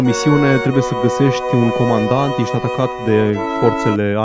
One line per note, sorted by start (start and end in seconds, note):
0.00 0.69 A#3
0.00 3.30 F#4
0.00 0.69 C#5
0.00 0.68 F#5
0.68 3.34 B3
0.68 3.32 B4
0.68 3.32 D#5
3.30 3.96 C#4
3.30 3.96 E4
3.30 3.96 A4
3.30 3.96 E5